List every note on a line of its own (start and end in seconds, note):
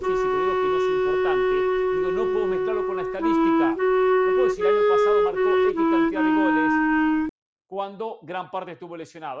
0.01 3.17 F#4
3.18 3.75 E4
3.75 4.54 F#4
4.57 5.32 G#4
5.32 5.71 F#4
5.72 6.11 E4
6.11 7.29 D#4